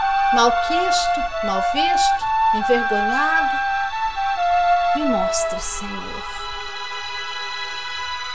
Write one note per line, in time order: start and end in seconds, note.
0.00 0.42 G5
0.42 1.28 F5
1.31 1.52 E5
1.52 1.74 F5
1.75 2.18 G5
2.20 2.59 A5
2.59 3.90 G5
3.90 4.12 A5
4.15 4.36 G5
4.36 4.98 F5
4.98 5.63 E5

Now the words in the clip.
malquisto, mal visto, envergonhado. Me mostre, Senhor.